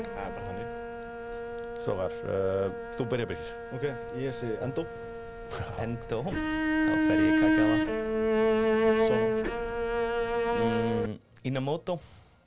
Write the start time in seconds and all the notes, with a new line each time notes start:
0.00 A#3
6.33 D#4
7.87 A3
9.46 A#3